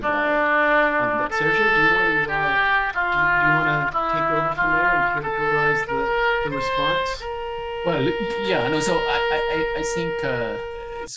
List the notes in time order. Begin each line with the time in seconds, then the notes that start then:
0.01 D4
1.30 A4
2.27 G4
2.93 F4
3.92 E4
4.55 F4
5.23 A4
5.87 A#4
6.50 C5
7.20 A#4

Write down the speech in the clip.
about it. Um, but Sergiu, do you want to uh, do you do you want to take over from there and characterize the the response? Well, yeah, no. So I, I, I think, uh, as